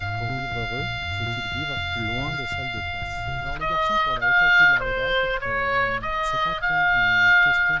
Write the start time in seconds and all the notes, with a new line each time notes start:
0.00 F5
3.59 D#5
4.20 F5
4.79 C5
5.40 C#5
6.02 D#5
6.61 F5